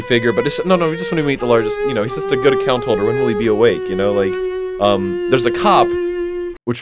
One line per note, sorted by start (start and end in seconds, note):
0.00 0.66 B4
0.66 1.35 A#4
1.39 2.08 G#4
2.08 2.74 G4
2.74 3.43 G#4
3.44 4.81 F#4
4.81 6.53 F4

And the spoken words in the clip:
figure, but no, no. We just want to meet the largest. You know, he's just a good account holder. When will he be awake? You know, like um, there's a cop, which